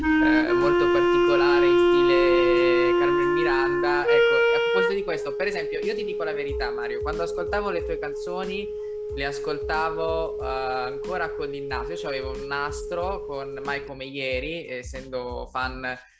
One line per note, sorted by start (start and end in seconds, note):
0.00 0.45 D#4
0.46 4.04 F4
4.04 4.93 A#4
4.93 13.88 G#4